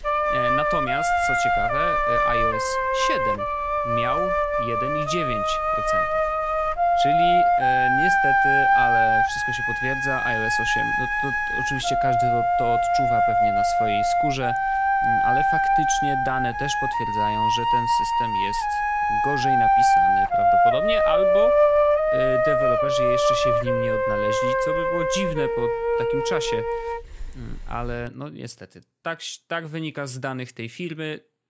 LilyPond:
\new Staff \with { instrumentName = "flute" } { \time 4/4 \tempo 4 = 71 d''4 f''4 d''4 c''4 | d''2 dis''2 | f''4 g''2 gis''4~ | gis''2 f''2~ |
f''4 g''2~ g''8 gis''8 | ais''2 gis''4 g''4 | f''8 dis''8 d''4 dis''4 d''4 | c''2 ais'2 | }